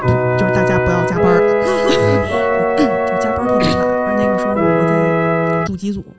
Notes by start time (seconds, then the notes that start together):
0.00 B2 D#4 F#4 B4
1.14 G#3 G#4 B4 E5
2.28 A#3 F#4 C#5
3.41 B3 B4 D#5
4.55 E3 G#4 E5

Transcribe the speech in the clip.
就是大家不要加班，嗯就是 就加班特别晚。而那个时候我在住机组，